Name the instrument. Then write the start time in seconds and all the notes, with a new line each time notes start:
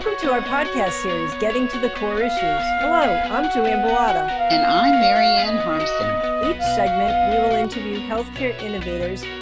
flute
0.03 C#5
2.19 F5
3.30 F#5
4.37 F5
5.44 D#5
6.58 F5